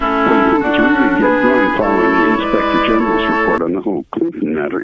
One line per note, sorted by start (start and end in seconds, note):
0.00 0.58 A3
0.00 0.58 C#4
0.00 0.59 E4
0.00 1.21 A4
0.59 1.80 D4
0.59 0.91 D4
0.59 1.19 F#4
0.91 1.20 C#4
1.20 1.78 B3
1.20 1.81 G#4
1.20 1.80 B4
1.78 2.38 A3
1.78 3.58 E4
1.78 2.38 A4
1.78 2.40 C#5
2.38 3.00 G#3
2.38 2.98 B4
2.38 2.99 D5
2.98 3.58 A3
2.98 3.58 A4
2.98 3.58 C#5